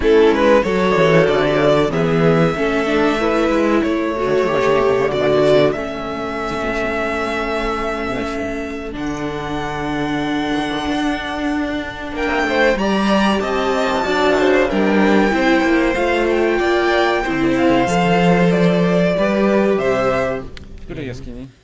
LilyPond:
<<
  \new Staff \with { instrumentName = "violin" } { \time 4/4 \tempo 4 = 94 a'8 b'8 cis''4 d''4 e''4~ | e''2 cis''2 | d''4 e''2.~ | e''2 fis''2~ |
fis''2. g''4 | ais''4 a''2 g''4~ | g''4 f''8 g''2 f''8~ | f''4 d''2 e''4 | }
  \new Staff \with { instrumentName = "violin" } { \time 4/4 e'4 a'2 gis'4 | a'4 b'4 a'2~ | a'1~ | a'1~ |
a'2. ais'8 c''8 | d''4 dis''4 d''8 c''8 ais'4 | c''2 d''4 c''4~ | c''2 b'4 c''4 | }
  \new Staff \with { instrumentName = "viola" } { \time 4/4 cis'4 fis'2 b4 | cis'8 d'8 e'4. fis'8 g'4 | fis'4 cis'2.~ | cis'2 d'2~ |
d'1 | g'2 fis'4 d'4 | e'4 f'2 e'4 | a'2 g'2 | }
  \new Staff \with { instrumentName = "cello" } { \time 4/4 a8 gis8 fis8 e8 d4 e4 | a4. gis8 a2 | d4 a2.~ | a2 d2~ |
d4 d'2 ais8 a8 | g4 c'4 d'4 g4 | c'8 ais8 a4 ais4 c'4 | f2 g4 c4 | }
>>